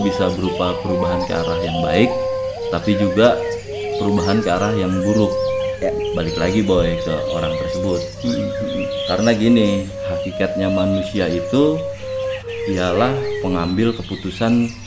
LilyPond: \new Staff \with { instrumentName = "horn" } { \time 4/4 \tempo 4 = 140 b'4 a'8 b'8 c''4 b'4 | c''2 ais'8 c''4 ais'8~ | ais'8 gis'2 ais'4 c''8~ | c''4. gis'4 ais'4 c''8~ |
c''2. cis''4~ | cis''2 c''4 cis''4 | dis''2 cis''2 | c''4 ais'4 gis'2 | }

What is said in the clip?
bisa berupa perubahan ke arah yang baik, tapi juga perubahan ke arah yang buruk. Ya. Balik lagi boy ke orang tersebut. Karena gini, hakikatnya manusia itu ialah pengambil keputusan